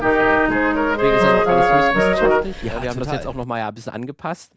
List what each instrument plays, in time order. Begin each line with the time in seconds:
0.00 bassoon D#3, clarinet D#4, oboe G4, flute D#5
0.48 bassoon G#3, oboe G#4, flute C5
0.72 oboe A#4, flute C#5
0.95 clarinet G#4, oboe C5, flute D#5
1.19 bassoon F#3
1.45 bassoon F3, oboe C#5, flute F5
1.67 bassoon C#3
1.93 bassoon F#3, clarinet A#4, flute D#5
2.16 bassoon D#3, clarinet F#4, oboe C5
2.29 oboe A#4